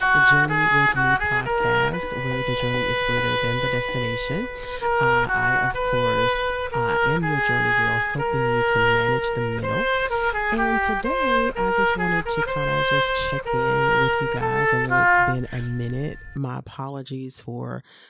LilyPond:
\new Staff \with { instrumentName = "oboe" } { \time 4/4 \tempo 4 = 125 fis'4 gis'4 fis'8 gis'8 ais'4 | b'1~ | b'2 ais'4 fis'4 | b'2 ais'4 gis'4~ |
gis'4 ais'2. | c''4 ais'8 gis'8 g'4 c''4 | ais'4 gis'8 ais'8 c''2 | ais'2 a'4 f'4 | }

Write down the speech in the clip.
Journey with Me podcast, where the journey is greater than the destination. Uh, I, of course, I am your journey girl, helping you to manage the middle. And today I just wanted to kind of just check in with you guys. I know it's been a minute. My apologies for